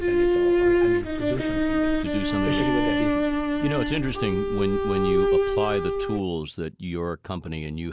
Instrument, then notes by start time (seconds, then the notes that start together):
viola
0.00 F4
1.04 D#4
1.20 D4
1.38 D#4
2.04 D4
4.14 G4